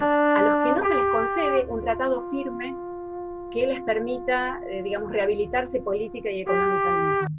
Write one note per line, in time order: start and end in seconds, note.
0.00 0.80 D4
0.82 1.63 G4
1.63 6.46 F4
6.46 7.27 G4